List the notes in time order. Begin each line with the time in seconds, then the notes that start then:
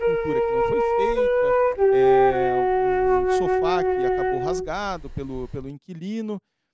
0.00 A#4
1.14 B4
1.76 G4
2.31 F#4